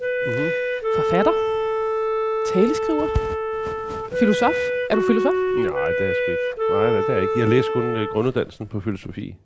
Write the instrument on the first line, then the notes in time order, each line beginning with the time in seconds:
clarinet
0.00 B4
0.81 A4
4.11 B4
4.90 F#4
5.72 B4
6.56 A4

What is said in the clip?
Mm-hmm. Forfatter. Taleskriver. Filosof. Er du filosof? Nej, det er jeg sgu ikke. Nej, det er jeg ikke. Jeg læste kun uh, grunduddannelsen på filosofi.